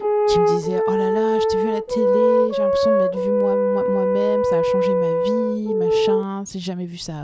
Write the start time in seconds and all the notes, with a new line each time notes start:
0.00 G#4
0.62 A4
1.88 B4
2.49 C#5
3.13 B4
5.65 A4